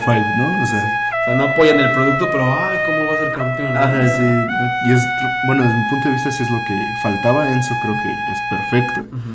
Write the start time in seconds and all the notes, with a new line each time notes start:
0.00 G#5
1.11 E5
2.22 D#5
3.38 E5
4.48 F#5
5.61 G#5